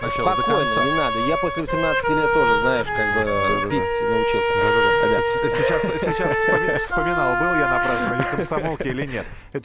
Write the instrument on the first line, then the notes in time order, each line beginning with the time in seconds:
oboe
0.00 C#5
1.67 C5
2.02 A#4
2.86 G#4
3.25 C#5
3.69 A#4
6.06 A4
6.90 F4